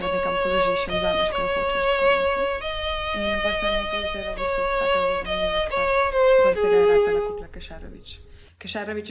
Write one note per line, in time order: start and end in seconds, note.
0.00 0.88 C#5
0.89 1.31 D#5
1.31 2.60 C#5
2.60 4.36 D#5
4.36 5.24 C#5
5.25 5.69 D#5
5.70 6.12 C#5
6.12 6.54 C5
6.54 7.42 G#4